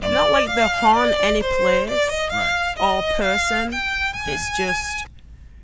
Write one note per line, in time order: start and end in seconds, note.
0.02 0.47 D5
0.47 0.93 F5
0.93 1.39 D5
1.41 1.87 C5
1.87 2.09 D5
2.09 2.29 D#5
2.29 2.75 F5
2.76 3.21 D#5
3.21 3.67 F5
3.71 4.13 G5
4.13 5.05 G#5